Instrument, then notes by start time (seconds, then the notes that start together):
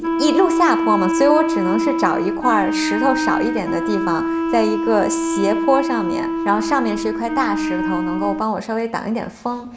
clarinet
0.00 E4
2.39 D#4
3.63 E4
7.24 D#4